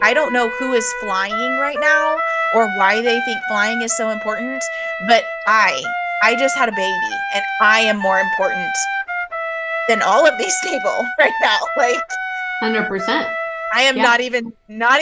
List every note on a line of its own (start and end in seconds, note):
0.00 1.27 B4
1.29 1.72 E5
1.74 2.16 D5
2.16 2.58 E5
2.58 3.01 F#5
3.05 3.41 G5
3.41 3.85 F#5
3.88 5.82 E5
5.82 6.69 F5
6.71 7.10 A5
7.10 7.96 G5
7.99 8.41 A5
8.41 9.05 G5
9.07 9.28 F5
9.30 10.10 E5
10.10 11.18 F#5
11.20 11.63 A5
11.64 12.07 E5
12.08 12.95 F#5
12.98 13.84 E5